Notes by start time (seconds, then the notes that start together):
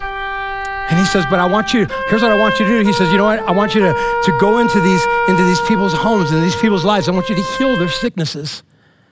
0.00 G4
1.89 C5
2.84 A#4
3.37 A4
3.80 A#4
7.13 C5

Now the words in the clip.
And he says, but I want you, here's what I want you to do. He says, you know what? I want you to, to go into these, into these people's homes and these people's lives. I want you to heal their sicknesses.